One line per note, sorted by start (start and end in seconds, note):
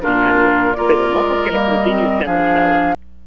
0.00 0.77 A#2
0.00 0.74 D4
0.00 0.76 F4
0.00 0.73 A#4
0.73 1.14 A#3
0.73 1.49 F4
0.73 2.25 A#4
0.73 1.47 D5
1.14 1.51 G#3
1.49 2.25 G3
1.49 1.86 A#3
1.49 2.23 D#5
1.86 2.23 C4
2.24 2.95 F3
2.24 2.95 D4
2.24 2.95 G#4
2.24 2.95 F5